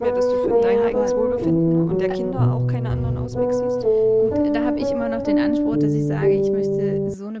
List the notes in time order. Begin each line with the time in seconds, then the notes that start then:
0.01 B3
0.49 A#3
0.93 B3
1.41 E3
1.89 F#3
2.37 B2
3.35 B3
3.82 A3
4.30 D4
4.79 C#4
5.24 D4
5.72 D3
6.20 G3